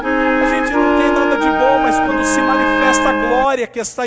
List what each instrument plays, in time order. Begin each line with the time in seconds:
0.00 bassoon C4, clarinet D#4, oboe G#4, flute G#5
0.71 bassoon D4, clarinet F4, oboe A#4
1.36 clarinet D#4, bassoon D#4, flute G5
2.07 bassoon G#3, oboe C5, flute G#5